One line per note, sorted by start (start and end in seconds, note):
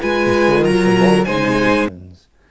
0.00 0.62 G#3
0.00 1.25 F4
0.00 0.63 B4
0.00 0.64 G#5
0.62 1.25 F#3
0.62 1.26 A#4
0.62 1.24 A#5
1.24 1.89 G#3
1.24 1.89 D#4
1.24 1.88 C5
1.24 1.86 G#5